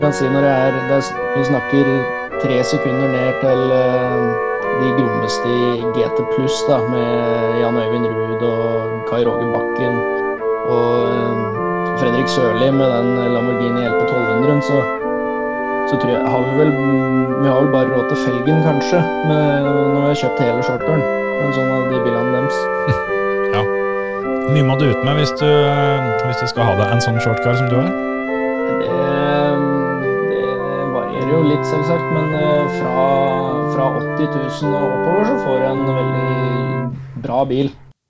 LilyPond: <<
  \new Staff \with { instrumentName = "trumpet" } { \time 4/4 \tempo 4 = 52 cis''4 d''4 e''4 d''4~ | d''4 cis''2. | d''4 cis''4 d''4 e''4 | f''8 e''8 d''4 e''4 d''4 |
g''4 f''4 e''4 d''4~ | d''4 e''4 f''4 g''8 f''8 | e''4 d''2 c''4~ | c''4 d''4 b'4 c''4 | }
  \new Staff \with { instrumentName = "horn" } { \time 4/4 ais'4 b'4 cis''4 b'4~ | b'4 a'2. | f'8 g'8 a'2 b'4 | a'4. g'2~ g'8~ |
g'4 a'8 b'8 c''2 | b'4 c''2 d''4~ | d''8 c''4. b'4 g'4 | a'2 g'2 | }
  \new Staff \with { instrumentName = "trombone" } { \time 4/4 fis'2 g'4 fis'4 | f'4 e'2. | d'4 e'4 f'4 g'4 | c'4 d'4. c'4. |
d'4 c'8 d'8 e'8 c'8 a'4 | g'2 a'4 g'4~ | g'8 a'16 ais'16 a'4 g'8 f'8 e'4 | f'4. e'8 d'4 e'4 | }
  \new Staff \with { instrumentName = "tuba" } { \time 4/4 fis4 b4 ais4 b8 a8 | gis4 a2. | ais4 a8 g8 f4 g4 | a4 b4 c'2 |
b4 a4 g4 fis4 | g4 c'8 b8 a4 b4 | c'4 f4 g4 c4 | f4 d4 g4 c4 | }
>>